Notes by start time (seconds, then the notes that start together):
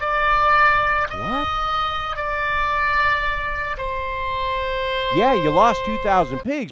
0.00 D5
1.09 D#5
2.16 D5
3.77 C5